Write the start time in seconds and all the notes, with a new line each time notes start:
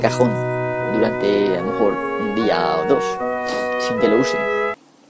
0.00 B2 D#4 F#4 B4
0.82 B3
1.57 A#3 C#4 C#5
1.99 G#4
2.38 F#3 F#4 A#4
3.17 B3 B4 D#5
3.96 A#3 G#4 E5
4.35 G#3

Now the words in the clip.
cajón durante a lo mejor un día o dos sin que lo use.